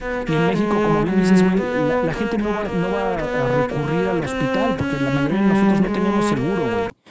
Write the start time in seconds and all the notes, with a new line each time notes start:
0.00 B3
0.27 A#3
0.53 G#3
1.07 F#3
1.57 B3
2.12 A#3
2.40 G#3
2.65 A#3
3.20 B3
3.69 A#3
4.25 C4
4.79 C#4
5.30 G3
5.87 G#3
6.37 A#3